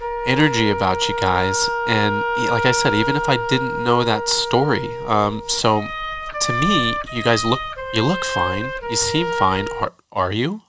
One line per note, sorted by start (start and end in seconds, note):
0.00 5.62 A#4
5.62 6.33 D#5
6.33 7.04 D5
7.06 7.76 D#5
7.76 8.81 C5
8.81 9.87 A#4